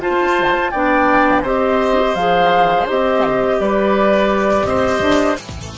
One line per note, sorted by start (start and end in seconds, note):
0.00 0.71 F4
0.00 0.72 F4
0.00 0.71 C5
0.00 0.70 A5
0.70 1.43 B3
0.70 1.45 D4
0.70 1.42 D5
0.70 1.42 G5
1.42 2.14 C4
1.42 2.16 G4
1.42 3.56 C5
1.42 2.14 D#5
2.14 2.86 F3
2.14 2.88 G#4
2.14 2.86 F5
2.88 3.60 C4
2.88 5.38 G4
2.88 3.60 D#5
3.60 4.64 G3
3.60 4.67 B4
3.60 4.65 D5
4.64 4.99 C4
4.64 5.38 C5
4.64 5.36 D#5
5.01 5.37 D4